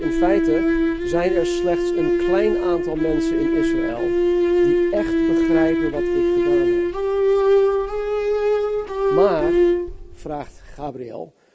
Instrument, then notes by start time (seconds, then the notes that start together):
viola
0.00 E4
0.98 F4
2.97 E4
3.97 F4
4.95 E4
5.94 F4
6.93 G4
7.87 G#4
8.87 G4
9.38 F4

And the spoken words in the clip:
In feite zijn er slechts een klein aantal mensen in Israël die echt begrijpen wat ik gedaan heb. Maar, vraagt Gabriel,